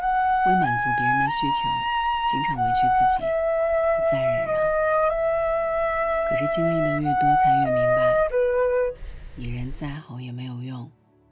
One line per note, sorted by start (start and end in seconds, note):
0.00 0.63 F#5
0.63 1.26 G#5
1.26 2.54 A#5
2.55 3.19 F#5
3.19 4.46 E5
4.46 5.09 D#5
5.09 7.01 E5
7.02 7.65 F#5
7.65 8.29 D#5
8.30 8.94 B4